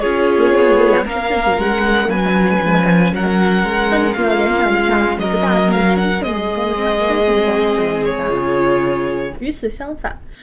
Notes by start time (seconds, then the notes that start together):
0.00 C#4 F4 G#4 C#5
0.55 B3
1.04 A#3 C#4 A#4 F5
1.57 G#3 F#5
2.07 F#3 B4 G#5
2.62 F3
3.12 F#3 A#4 F#5
3.64 G#3
4.13 A#3 F4 F5
4.67 G#3
5.17 F#3 A#4 D#5
5.71 F5
5.96 F#5
6.22 G#3 G#4 D#5
6.74 C4
6.99 A#3
7.27 C4
8.04 C#5
8.29 C#3 F4